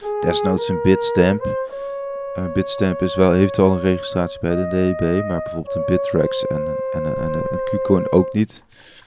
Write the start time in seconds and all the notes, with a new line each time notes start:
0.01 G#4
0.56 A#4
1.39 C5
1.69 C#5
4.47 D#5
5.64 C#5
6.14 C5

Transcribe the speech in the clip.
desnoods een Bitstamp. Een Bitstamp is wel, heeft wel een registratie bij de DB, maar bijvoorbeeld een Bittrex en, en, en, en een Qcoin ook niet.